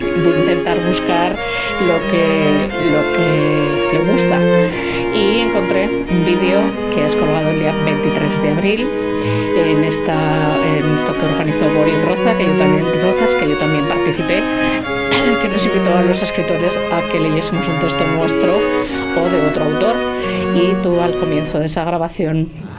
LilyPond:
<<
  \new Staff \with { instrumentName = "violin" } { \time 4/4 \tempo 4 = 89 cis''4 dis''4 f''4 dis''4 | f''4 cis''4 c''4 ais'4~ | ais'4 dis''2.~ | dis''4 b'2 cis''4 |
dis''4 b'4 cis''4 dis''8 f''8 | fis''8 ais''8 gis''4 f''4 dis''4~ | dis''2 f''4 cis''4 | fis''8 e''8 dis''4 cis''4 dis''4 | }
  \new Staff \with { instrumentName = "violin" } { \time 4/4 gis'2 cis''2 | c''4. ais'4 a'8 f'4~ | f'4 ais'4 gis'4 ais'4~ | ais'4 gis'2 fis'4~ |
fis'4 gis'8 b'4 ais'8 b'4 | cis''4 dis''4 cis''2 | c''2 cis''4 gis'4 | fis'1 | }
  \new Staff \with { instrumentName = "viola" } { \time 4/4 f'4 dis'4 ais'2 | f'2~ f'8. dis'16 cis'4~ | cis'4 dis'8 cis'8 b4 ais4~ | ais4 dis'2 cis'4 |
b8 cis'8 dis'4 fis'2~ | fis'8 f'8 dis'4 gis'4 ais'4 | gis'2. e'8 dis'8 | cis'4 b4 ais4 fis4 | }
  \new Staff \with { instrumentName = "cello" } { \time 4/4 cis'4 c'4 ais8 gis8 g4 | a4 ais4 f4 ais,4~ | ais,4 g4 gis4 g4~ | g4 gis2 ais4 |
b8 ais8 gis4 fis4 b4 | ais4 c'4 cis'4 fis4 | gis2 cis4 cis'8 b8 | ais4 b4 fis4 b,4 | }
>>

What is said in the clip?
intentar buscar lo que, lo que le gusta. Y encontré un vídeo que has colgado el día 23 de abril en, esta, en esto que organizó Boris Roza, que yo también, Rozas, que yo también participé, que nos invitó a los escritores a que leyésemos un texto nuestro o de otro autor. Y tú al comienzo de esa grabación